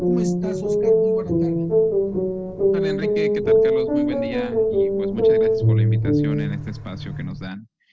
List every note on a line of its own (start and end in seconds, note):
0.00 0.41 F3
0.41 0.63 F#3
0.63 0.82 G#3
0.82 1.25 A3
1.29 1.69 E3
1.69 1.91 A3
1.91 2.12 G3
2.14 2.58 F#3
2.59 3.00 G3
3.00 3.43 G#3
3.45 3.87 A3
3.87 4.09 D4
4.10 4.32 C#4
4.32 4.51 B3
4.51 4.72 A3
4.72 5.16 G3
5.18 5.60 A3
5.60 6.04 A2
6.04 6.47 D3